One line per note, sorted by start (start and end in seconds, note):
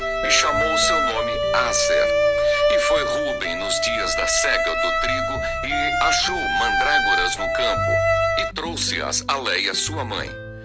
0.00 1.13 E5
1.14 3.41 D5
3.43 5.69 E5
5.69 6.22 F5
6.22 7.35 G5
7.38 8.51 E5